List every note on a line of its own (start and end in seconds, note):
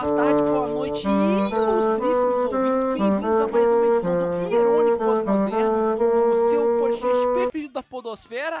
0.00 0.99 D3
1.03 1.50 G3
1.50 1.98 A3
1.98 2.48 B3
2.51 2.97 C4
2.97 3.21 G3
3.21 3.46 A3
3.52 4.01 A#3
4.01 4.50 F3
4.50 4.97 A#3
4.97 5.22 A3
5.26 5.50 G3
5.50 5.97 A3
5.97 6.97 A#3
7.00 7.50 B3